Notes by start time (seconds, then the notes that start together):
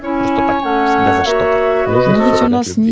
0.00 C#4 E4 C#5 G#5
0.61 A3 C#4 F#5
1.24 A#3 F#4 E5
1.85 B3 B4 D#5
2.17 C4 A4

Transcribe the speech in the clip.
Просто так. Всегда за что-то. Нужно Но ведь у нас любви.